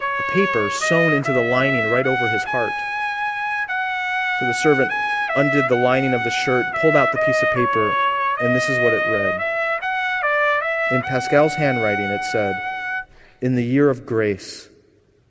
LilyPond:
\new Staff \with { instrumentName = "trumpet" } { \time 4/4 \tempo 4 = 147 cis''2 dis''4 e''4~ | e''4 fis''4 gis''2~ | gis''4 fis''2. | gis''4 e''4 fis''2~ |
fis''8 e''4 dis''4 cis''4.~ | cis''8 dis''2~ dis''8 e''4 | fis''4 d''4 e''4 fis''4~ | fis''1 | }